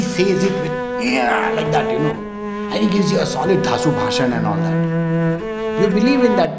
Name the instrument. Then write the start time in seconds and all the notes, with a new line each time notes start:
cello
0.00 B3
1.08 A3
2.14 G#3
3.22 B3
4.33 E3
5.39 A3
5.91 B3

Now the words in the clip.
says it with, yeah, like that, you know. And he gives you a solid Dhasu Bhashan and all that. You believe in that